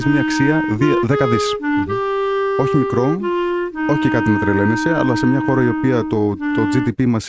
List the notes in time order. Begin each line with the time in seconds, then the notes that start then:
0.00 D#4
0.78 F4
1.08 G#4
1.59 D4
1.86 G4
3.19 F4
3.71 D#4
6.37 D4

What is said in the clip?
στιγμή αξία 10 δις. Όχι μικρό, όχι και κάτι να τρελαίνεσαι, αλλά σε μια χώρα η οποία το, το GDP μας